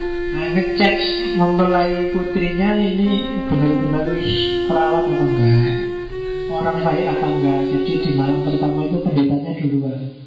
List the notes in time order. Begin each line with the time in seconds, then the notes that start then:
0.00 F4
3.03 C4
4.05 F4
6.10 F#4